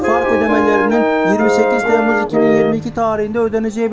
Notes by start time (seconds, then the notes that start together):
0.00 F4 G#4 C5 G#5
0.23 D#4 G4
0.45 D4 F4 A#4
0.89 D#4 G5
1.37 G#3 C5 F5
1.83 A#3 D4 A#4
2.08 G#4
2.28 D#3 A#3 G4 D#5